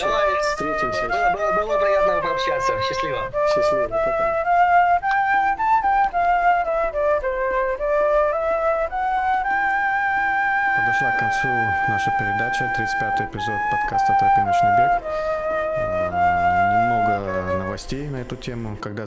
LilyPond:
\new Staff \with { instrumentName = "flute" } { \time 4/4 \tempo 4 = 108 d''4 dis''4 f''8 dis''8 d''4 | c''2 d''4 e''4 | f''4 g''4 a''8 g''8 f''4 | e''8 d''8 c''4 d''4 e''4 |
fis''4 g''2.~ | g''1 | gis''4 g''4 f''4 dis''4~ | dis''4 f''2 cis''4 | }